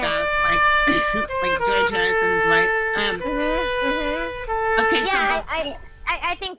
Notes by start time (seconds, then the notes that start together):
0.00 D5
1.28 C5
1.59 A#4
1.90 A4
3.19 B4
4.47 A4
5.09 G4